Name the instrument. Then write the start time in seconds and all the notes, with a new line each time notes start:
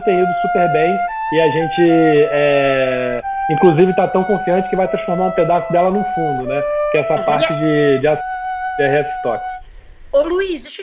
flute
0.00 F5
1.07 A5
1.59 G5
1.87 F5
2.14 E5
3.21 G5
3.74 F#5
4.81 E5
5.89 F#5
6.44 D5
6.95 E5
8.03 F#5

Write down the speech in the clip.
tem ido super bem e a gente, é, inclusive, está tão confiante que vai transformar um pedaço dela num fundo, né? Que é essa uhum. parte de, de, de RS Stocks. Ô Luiz, deixa